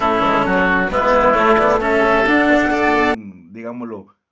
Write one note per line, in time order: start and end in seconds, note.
0.00 0.22 A3
0.00 0.88 C#4
0.00 0.45 E4
0.00 0.88 A4
0.24 0.46 G#3
0.45 0.90 F#3
0.45 0.90 F#4
0.90 1.35 G#3
0.90 1.34 B3
0.90 1.80 E4
0.90 1.33 B4
1.33 1.56 A3
1.33 2.26 A3
1.33 1.55 C#5
1.56 1.80 B3
1.56 1.79 D5
1.80 2.25 C#4
1.80 2.70 A4
1.80 2.26 E5
2.26 2.70 D4
2.26 3.14 D4
2.26 3.14 F#5
2.70 3.14 A4
2.70 3.14 D5